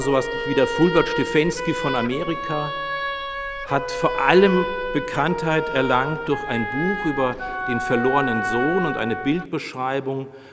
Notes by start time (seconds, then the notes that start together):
0.00 A#4
1.55 B4
2.10 C#5
3.68 B4
5.26 A#4
6.30 G#4
7.38 F#4